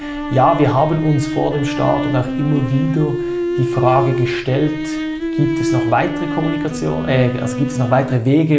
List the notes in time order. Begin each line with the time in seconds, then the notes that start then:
0.00 D4
0.76 D#4
1.51 D4
2.23 C4
2.96 F4
4.47 D#4
5.20 E4
5.96 D4
6.69 B3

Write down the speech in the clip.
Ja, wir haben uns vor dem Start und auch immer wieder die Frage gestellt, gibt es noch weitere Kommunikation, äh, also gibt es noch weitere Wege,